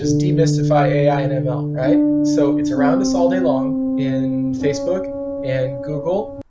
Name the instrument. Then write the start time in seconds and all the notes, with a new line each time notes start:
tuba
0.00 D3
1.83 D4
2.74 C4
4.60 C#4